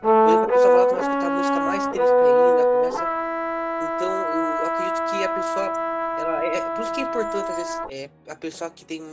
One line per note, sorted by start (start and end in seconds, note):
0.02 0.48 A3
0.48 0.97 B3
0.98 1.95 C#4
1.95 2.93 B3
2.96 7.88 E4